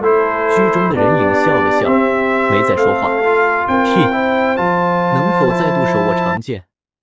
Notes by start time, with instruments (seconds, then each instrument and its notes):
0.00 tuba A3, trombone E4, horn A4, trumpet C5
0.93 tuba B3, trombone D4, horn G4, trumpet D5
1.84 tuba C4, trombone C4, trumpet E5
2.75 tuba A3, horn A4, trumpet F5
3.24 trombone F4
3.67 tuba C4, horn A#4, trumpet G5
4.11 trombone E4, horn C5
4.56 tuba F3, trombone F4, trumpet A5
5.49 trombone E4